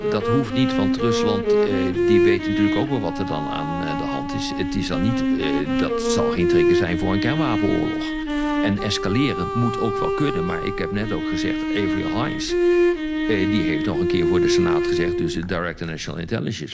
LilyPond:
\new Staff \with { instrumentName = "viola" } { \time 4/4 \tempo 4 = 125 gis8 ais8 c'4 ais4 gis8 c'8 | f'4 dis'4 cis'2~ | cis'2~ cis'16 c'4 cis'8 c'16~ | c'16 ais4 f'4 dis'4.~ dis'16~ |
dis'4~ dis'16 d'4 g'4.~ g'16~ | g'2. dis'4~ | dis'2 f'4 dis'4~ | dis'4 f'2. | }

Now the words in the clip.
Dat hoeft niet, want Rusland uh, die weet natuurlijk ook wel wat er dan aan uh, de hand is. Het is dan niet, dat zal geen trigger zijn voor een kernwapenoorlog. En escaleren moet ook wel kunnen. Maar ik heb net ook gezegd, Avery Hines... die heeft nog een keer voor de Senaat gezegd, dus de Director National Intelligence...